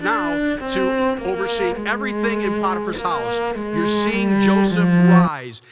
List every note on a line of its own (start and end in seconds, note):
0.00 0.59 D4
0.59 1.17 C4
1.17 1.75 A#3
1.75 2.93 G#3
2.97 3.54 A#3
3.54 4.12 G#3
4.12 4.70 G3
4.70 5.28 F3